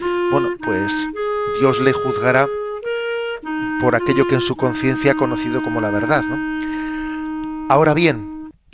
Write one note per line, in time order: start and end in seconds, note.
0.00 0.56 F4
0.59 1.12 D#4
1.12 2.82 G#4
2.82 3.38 A#4
3.42 3.96 D#4
3.96 4.53 F4
4.55 8.51 D#4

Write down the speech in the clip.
Bueno, pues Dios le juzgará por aquello que en su conciencia ha conocido como la verdad. Ahora bien,